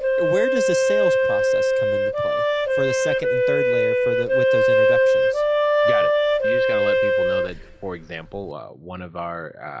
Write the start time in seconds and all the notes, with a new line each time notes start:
0.00 C5
2.13 D5
2.66 C5
3.21 B4
4.27 C5
5.33 D5
6.39 C5